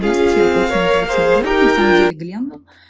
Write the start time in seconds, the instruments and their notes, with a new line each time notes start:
0.00 cello C#4, viola F4, violin G#4 F5
0.37 cello C4
0.69 cello A#3, viola A#4, violin C#5
1.08 viola G#4, violin C5
1.41 cello D#4, viola G4, violin A#4 G5
1.76 cello D4, viola F4